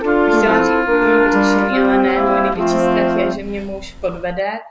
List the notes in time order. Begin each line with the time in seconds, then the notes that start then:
0.00 D4 F4 A4
0.43 C4 E4
0.85 A#3 D4 A#4
1.32 G3
1.67 C4 G4
2.14 A#3 E4
2.54 F3 A3 C4 F4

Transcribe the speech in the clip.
bych chtěla hmm. říct, že to mám vyřešený, ale ne. Můj největší strach je, že mě muž podvede